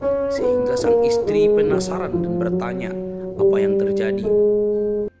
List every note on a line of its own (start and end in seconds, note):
0.01 0.41 C#4
0.41 0.83 B3
0.83 1.25 A#3
1.26 1.68 G#3
1.69 2.12 F#3
2.12 2.50 F3
2.50 3.35 F#3
3.38 4.22 G3
4.23 5.07 G#3